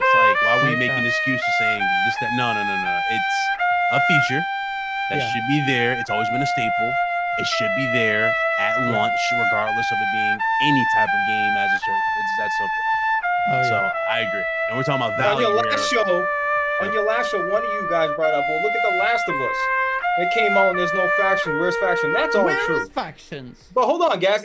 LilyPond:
\new Staff \with { instrumentName = "trumpet" } { \time 4/4 \tempo 4 = 84 c''8 d''8 dis''4 f''8 g''8 gis''4 | g''4 f''4 g''2~ | g''8 f''2 e''4.~ | e''8 f''4 g''4 a''4 g''8~ |
g''8 a''2 f''4 e''8~ | e''4. d''2~ d''8~ | d''4. f''4. c''4 | f''4 d''4 ais'2 | }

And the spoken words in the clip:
It's like, why are we Hate making that. excuses saying this, that? No, no, no, no, no. It's a feature that Yeah. should be there. It's always been a staple. It should be there at launch, regardless of it being any type of game as a service. It's that simple. Oh yeah. So I agree. And we're talking about on value your here. last show, on Yeah. your last show, one of you guys brought up, well, look at The Last of Us. It came out and there's no faction. Where's faction? That's all Where true. is factions? But hold on, guys.